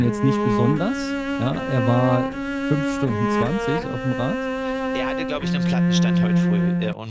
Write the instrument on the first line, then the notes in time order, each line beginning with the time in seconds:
cello
0.02 G#3
0.76 C#4
1.55 C4
2.32 C#4
3.08 G#3
3.46 A#3
3.82 C4
5.42 F3